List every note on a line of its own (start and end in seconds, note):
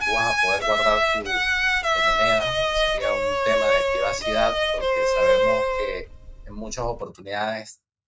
0.00 0.60 G#5
0.61 1.21 E5
1.25 1.83 F#5
1.83 2.39 E5
2.39 2.99 D#5
3.00 4.20 C#5
4.21 4.80 D#5
4.80 6.00 C5